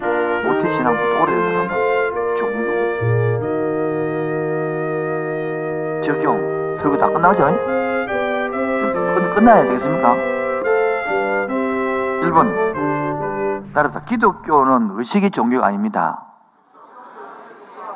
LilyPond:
<<
  \new Staff \with { instrumentName = "trumpet" } { \time 4/4 \tempo 4 = 141 ais'4. c''8 d''4 c''4 | f''4 d''2. | dis''1~ | dis''1~ |
dis''2 f''4 g''4 | e''4 d''2 e''4~ | e''4 f''2 e''4~ | e''4 d''4 c''4 b'4 | }
  \new Staff \with { instrumentName = "horn" } { \time 4/4 f'4 g'8 a'8 ais'4 a'4 | c''4 ais'4 f'4 gis'4 | fis'1~ | fis'2 g'2 |
ais'4 c''2 d''4 | c''2 b'4 c''4~ | c''2 b'4 g'4~ | g'4 a'4 g'8 fis'8 g'4 | }
  \new Staff \with { instrumentName = "trombone" } { \time 4/4 d'4 dis'4 f'2~ | f'2 ais2~ | ais1~ | ais1 |
dis'4 gis'2 g'4~ | g'4 a'4 g'2~ | g'4 a'4 d'4 c'4~ | c'4. a8 d'2 | }
  \new Staff \with { instrumentName = "tuba" } { \time 4/4 ais4 dis4 ais4 f4 | a4 ais2 ais,4 | dis1~ | dis1 |
g4 gis8 ais8 c'4 b4 | c'4 f4 g4 c'4 | b4 a4 g4 c'4~ | c'4 fis4 d4 g4 | }
>>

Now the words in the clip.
모태 신앙부터 오래된 사람은 종교거든. 적용. 설교 다 끝나죠? 끝나야 되겠습니까? 1번. 따라서 기독교는 의식의 종교가 아닙니다.